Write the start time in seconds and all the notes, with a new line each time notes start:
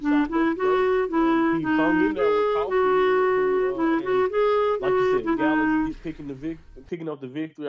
0.00 D4
0.28 E4
0.56 F#4
1.08 E4
1.60 D#4
2.14 G#4
2.67 F#4
3.74 E4
4.02 F#4
4.29 G#4
4.79 F#4
5.23 E4
5.35 D#4